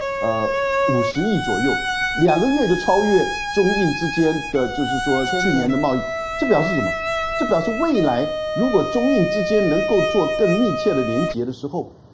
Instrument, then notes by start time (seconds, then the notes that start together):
violin
0.00 C#5
1.14 F#5
2.27 G#5
4.54 F#5
5.69 E5
7.94 D#5